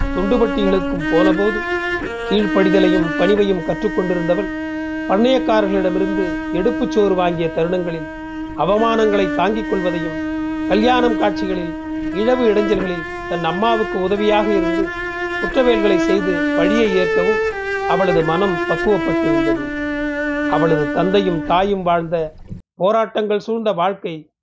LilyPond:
\new Staff \with { instrumentName = "cello" } { \time 4/4 \tempo 4 = 89 cis'4. dis'8 f'4 ais8 dis'8~ | dis'8 d'8 dis'2.~ | dis'1~ | dis'4 d'4 dis'2~ |
dis'2 e'4 f'4~ | f'4 e'4 f'4 e'4 | d'4 a'4 g'4 f'4 | e'4 d'2. | }